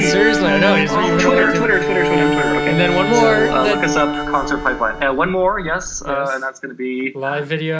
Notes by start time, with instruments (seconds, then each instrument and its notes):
0.00 viola D4, cello D4, violin A4 F#5
0.43 cello G3, violin B4 G5
0.85 cello A3, viola C#4, violin A4 E5
1.68 cello D3, viola D4, violin F#5